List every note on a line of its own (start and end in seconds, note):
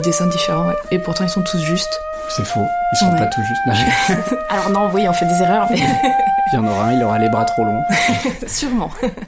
0.00 0.82 D5
0.84 2.48 D#5
2.48 3.30 F5
3.30 4.10 G5
4.10 4.92 D#5
4.94 5.76 F5
5.78 6.60 G5
6.61 8.25 F5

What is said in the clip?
dessins différents et pourtant ils sont tous justes. C'est faux. Ils seront Ouais. pas tout juste. Non, Alors non, oui, on fait des erreurs, mais Il y en aura un, il aura les bras trop longs. Sûrement.